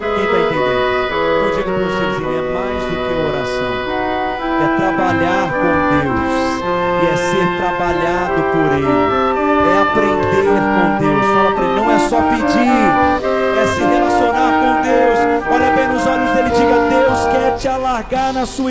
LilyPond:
<<
  \new Staff \with { instrumentName = "flute" } { \time 4/4 \tempo 4 = 109 e''4 dis''4 cis''2 | dis''2. fis''4 | g''1 | a''2. g''4 |
ais''8 a''2~ a''8 g''4 | ais''4 a''4 g''8 f''8 g''4 | dis''4 f''4 g''4 f''4 | g''4 f''2 g''4 | }
  \new Staff \with { instrumentName = "oboe" } { \time 4/4 b'2. ais'4 | b'1~ | b'4 c''4 d''4 c''4~ | c''1 |
e''4 d''4. c''8 ais'4 | d''4 dis''8 f''8 ais'8 c''8 d''4 | c''4. ais'4. gis'4 | g'4 c''4 ais'2 | }
  \new Staff \with { instrumentName = "clarinet" } { \time 4/4 gis'4 fis'4 gis'4 fis'4~ | fis'1 | e'2 d'4 e'4 | f'2. g'4~ |
g'2 fis'4 d'4 | g'4. f'8 dis'4 d'4 | g'4 f'4 dis'4. d'8 | dis'2 d'4 ais4 | }
  \new Staff \with { instrumentName = "bassoon" } { \time 4/4 gis8 ais8 b4 e4 fis4 | b,2. dis'4 | e'4 c'4 b4 c'4 | f2 f'4 e'4 |
d'8 c'8 d'4 d4 g4~ | g4 c'8 d'8 dis'8 d'8 c'8 b8 | c'4 d'4 dis'4 ais4 | dis4 gis4 ais4 dis4 | }
>>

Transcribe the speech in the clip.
Quem está entendendo? Então diga para o seu vizinho: é mais do que oração é trabalhar com Deus e é ser trabalhado por Ele, é aprender com Deus. Fala para ele, não é só pedir, é se relacionar com Deus. Olha bem nos olhos dele, diga: Deus quer te alargar na sua